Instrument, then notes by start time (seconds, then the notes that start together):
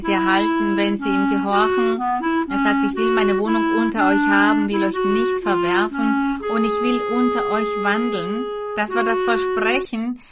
clarinet
0.02 E4
0.98 C#4
1.49 F#4
1.97 B3
2.20 E4
2.47 C#4
2.93 F#4
3.44 E4
3.95 D4
4.70 E4
4.92 F#4
5.41 F4
5.89 C#4
6.39 G#4
8.88 F#4